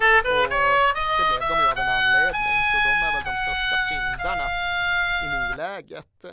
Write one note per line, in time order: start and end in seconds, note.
0.00 0.22 A4
0.24 0.47 B4
0.49 0.94 C#5
0.94 1.40 D#5
1.40 1.74 E5
1.75 2.32 F#5
2.32 3.24 G#5
3.24 4.17 F#5
4.18 5.56 F5